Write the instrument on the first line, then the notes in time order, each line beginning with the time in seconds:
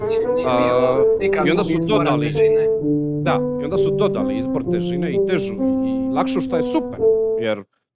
tuba
0.00 A3
0.23 B3
0.49 C4
0.69 B3
0.95 A3
1.18 G3
1.38 F3
1.65 E3
1.87 D3
2.34 A3
2.80 D3
3.25 B3
3.74 G3
4.16 C4
4.66 F3
5.12 G3
5.58 C4
6.50 B3
6.99 A3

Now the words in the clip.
Je, Nije A, bilo i nikakvog onda su dodali- težine. Da, i onda su dodali izbor težine i težu i, i lakšu što je super, jer